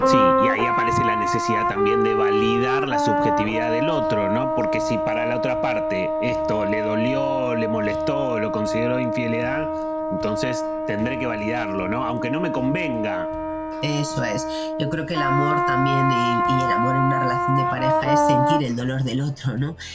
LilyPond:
\new Staff \with { instrumentName = "trombone" } { \time 4/4 \tempo 4 = 103 c'4 f'2 g'4~ | g'4 d'4 dis'2~ | dis'1~ | dis'1~ |
dis'1~ | dis'1~ | dis'2 f'2~ | f'2~ f'8 dis'8 d'4 | }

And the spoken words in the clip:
Sí, y ahí aparece la necesidad también de validar la subjetividad del otro, ¿no? Porque si para la otra parte esto le dolió le molestó, lo consideró infidelidad, entonces tendré que validarlo, ¿no? Aunque no me convenga. Eso es. Yo creo que el amor también y, el amor en una relación de pareja es sentir el dolor del otro, ¿no?